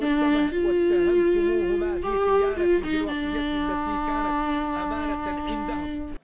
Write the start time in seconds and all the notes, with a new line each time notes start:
0.00 D4
0.52 F4
2.02 G4
2.56 F4
2.83 D#4
3.07 D4